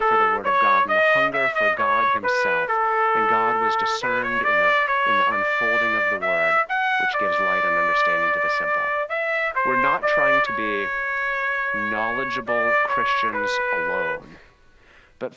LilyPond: \new Staff \with { instrumentName = "trumpet" } { \time 4/4 \tempo 4 = 135 a'4 cis''4 dis''4 e''8 dis''8 | cis''4 b'4 a'2~ | a'4 b'8 cis''8 d''4 cis''4 | d''2 e''4 fis''4 |
d''1~ | d''8 e''4 c''4 d''4 cis''8~ | cis''1 | d''4 cis''4 b'2 | }